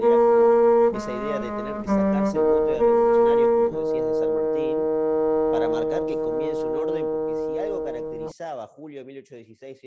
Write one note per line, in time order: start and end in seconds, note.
0.00 0.91 A#3
0.91 1.83 G#3
1.86 2.32 G3
2.32 2.77 D#3
2.77 3.70 A#3
3.70 8.31 D#3